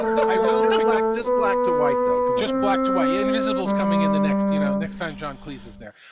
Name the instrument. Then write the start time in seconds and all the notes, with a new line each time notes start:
bassoon
0.00 A3
1.23 B3
2.44 C4
3.63 G3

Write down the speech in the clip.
I will just black, up, just black to white, though. Come just on. black to white. Yeah, Invisible's coming in the next. You know, next time John Cleese is there.